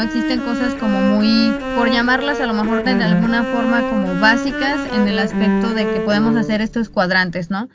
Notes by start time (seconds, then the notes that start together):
0.00 D#4
0.37 C#4
0.79 C4
1.21 C#4
1.60 C4
2.02 A#3
2.65 A3
2.84 G3
3.02 F3
3.27 C4
4.06 C#4
4.50 D4
4.70 C#4
4.88 B3
5.09 A3
5.32 G3
5.69 A3
6.12 D3